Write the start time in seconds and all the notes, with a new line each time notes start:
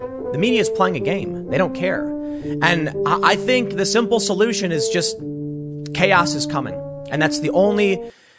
0.00 C4
0.24 B3
0.47 A3
0.99 G3
1.21 F3
1.47 C4
1.92 D4
2.41 D3
2.92 G3
4.72 A3
5.18 D3
6.15 D4
6.65 C#4
7.13 D4
7.63 A#3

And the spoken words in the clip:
The media is playing a game. They don't care. And I think the simple solution is just chaos is coming. And that's the only,